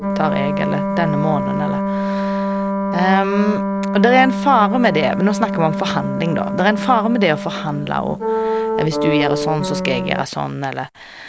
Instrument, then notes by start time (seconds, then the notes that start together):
bassoon
0.00 G3
8.19 A3
8.89 D3
9.57 F#3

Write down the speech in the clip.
tar jeg, eller denne måneden, eller um, Og det er en fare med det. Nå snakker vi om forhandling, da. Det er en fare med det å forhandle og hvis du gjør sånn, så skal jeg gjøre sånn, eller